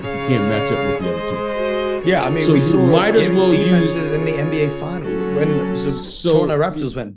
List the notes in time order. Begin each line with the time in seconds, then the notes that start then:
0.00 C#3 G#4 C#5 F5
1.00 G#3 C5 D#5
1.55 F#4
2.01 C#3 F4 G#4 C#5
5.02 F#3 C#4 F#4 A4